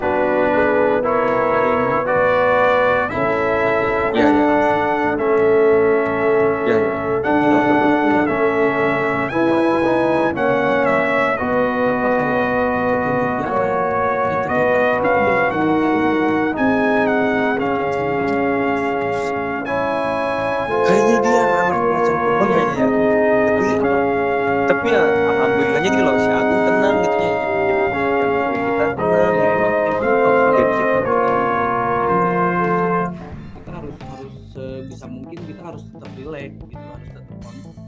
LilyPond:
<<
  \new Staff \with { instrumentName = "trumpet" } { \time 4/4 \tempo 4 = 58 b'4 cis''4 d''4 e''4 | fis''4 e''2 fis''4 | e''4 gis''4 fis''8 e''8 dis''4~ | dis''4 cis''4 dis''8 f''8 fis''4 |
gis''8 fis''8 f''2 gis''4~ | gis''8 a''8 cis''4 dis''4 f''4 | fis''2 f''2 | dis''4 f''8 dis''8 cis''4 c''4 | }
  \new Staff \with { instrumentName = "horn" } { \time 4/4 fis'8 gis'8 ais'4 b'4 a'4~ | a'1~ | a'4 b'4 cis''4 b'4~ | b'4 cis''4 b'4 ais'4 |
gis'2. cis''4 | c''4 ais'4 gis'2 | ais'4 gis'4. g'8 gis'8 ais'8 | c''2~ c''8 ais'4 a'8 | }
  \new Staff \with { instrumentName = "trombone" } { \time 4/4 d'4 e'4 fis'4 e'4 | d'4 cis'2 d'4 | cis'4 e'8 dis'8 cis'4 fis'4~ | fis'1 |
dis'4 cis'2 e'4 | f'2 dis'4 cis'4~ | cis'4 dis'2 cis'4 | dis'4 c'4 f'2 | }
  \new Staff \with { instrumentName = "tuba" } { \time 4/4 b2. cis'4 | d'4 a2 d'4 | a4 e'4 ais4 b4~ | b4 ais4 b8 cis'8 dis'4 |
c'4 cis'2. | a4 ais4 c'4 cis'4 | ais4 c'4 cis'2 | gis4 a4 ais4 f4 | }
>>